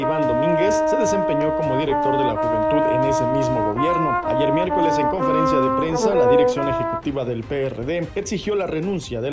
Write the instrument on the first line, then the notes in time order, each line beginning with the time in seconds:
trombone
0.00 D#4
1.90 D4
2.34 D#4
3.76 F4
4.23 D#4
4.68 D4
5.18 C4
5.91 B3
5.99 A3
6.12 B3
6.56 E4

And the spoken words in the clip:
Iván Domínguez se desempeñó como director de la juventud en ese mismo gobierno. Ayer miércoles en conferencia de prensa, la dirección ejecutiva del PRD exigió la renuncia de